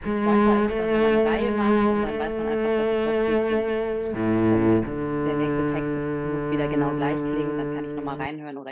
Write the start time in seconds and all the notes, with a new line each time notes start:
0.04 G#3
0.69 A3
1.38 G#3
2.07 A3
4.13 A2
4.85 D3